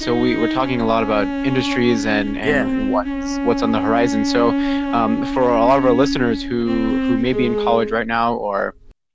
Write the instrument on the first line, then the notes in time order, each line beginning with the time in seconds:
viola
0.00 D#4
0.61 C#4
2.45 C4
3.04 C#4
6.66 C4
7.31 G#3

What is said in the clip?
So we we're talking a lot about industries and and yeah. what's what's on the horizon. So um, for a lot of our listeners who who may be in college right now or